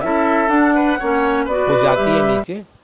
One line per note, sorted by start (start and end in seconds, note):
0.00 0.48 C#4
0.00 0.48 E4
0.00 0.74 A4
0.00 0.49 E5
0.48 0.97 D4
0.48 1.46 F#5
0.74 0.99 B4
0.99 1.47 A#3
0.99 1.49 C#4
0.99 1.44 C#5
1.44 1.96 B3
1.44 1.94 F#4
1.44 2.42 B4
1.44 1.95 D5
1.94 2.44 G3
1.94 2.43 G4
1.94 2.43 E5